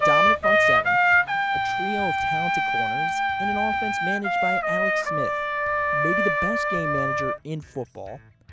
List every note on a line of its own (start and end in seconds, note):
0.00 0.39 D5
0.42 0.83 D#5
0.84 1.26 F5
1.26 4.23 G5
4.23 4.62 F5
4.62 5.03 D#5
5.05 7.38 D5